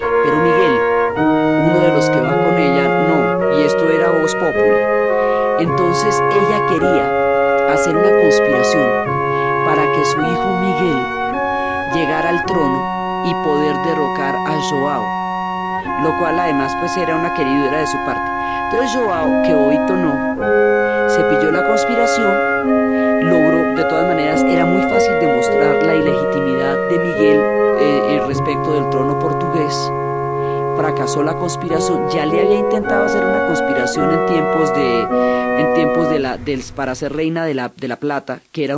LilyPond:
<<
  \new Staff \with { instrumentName = "trumpet" } { \time 4/4 \tempo 4 = 53 cis''4 fis''4 f''4 dis''4~ | dis''4 cis''4 f''4 dis''4 | cis''4 fis''4 gis''4 ais''4~ | ais''2 gis''2~ |
gis''2 fis''4 f''4 | dis''4 f''2 dis''4~ | dis''4 cis''2.~ | cis''4 fis''4 e''4 dis''4 | }
  \new Staff \with { instrumentName = "horn" } { \time 4/4 ais'4. c''8 cis''4.~ cis''16 ais'16 | c''4 gis'4 cis''4 c''4 | gis'4 ais'4 cis''2~ | cis''1~ |
cis''4 dis''4 c''4 cis''4 | dis''4 cis''2. | c''4 gis'2. | ais'8 b'8 cis''4 ais'4 b'4 | }
  \new Staff \with { instrumentName = "trombone" } { \time 4/4 f'4 dis'4 gis'4 ais'4 | gis'8 fis'8 f'4 gis'4. fis'8 | f'4 fis'4. f'8 fis'4~ | fis'2 f'2~ |
f'4 dis'4 gis'2~ | gis'2 ais'2 | gis'8 fis'8 f'2. | fis'4 cis'4 fis'2 | }
  \new Staff \with { instrumentName = "tuba" } { \time 4/4 ais4 dis4 f4 fis4 | gis4 cis4 cis'4 gis4 | cis4 ais4 cis'4 fis4~ | fis2 cis'2~ |
cis'4 c'4 gis4 cis'4 | c'4 cis'8 c'8 ais8 gis8 fis4 | gis4 cis2. | fis8 gis8 ais4 fis4 b4 | }
>>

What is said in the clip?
pero Miguel, uno de los que va con ella, no, y esto era Vox Populi. Entonces ella quería hacer una conspiración para que su hijo Miguel llegara al trono y poder derrocar a Joao, lo cual además pues era una queridura de su parte. Entonces Joao, que Boito no, se pilló la conspiración, logró, de todas maneras, era muy fácil demostrar la ilegitimidad de Miguel eh, en respecto del trono portugués, fracasó la conspiración, ya le había intentado hacer una conspiración en tiempos de, en tiempos de la, del, para ser reina de la, de la Plata, que era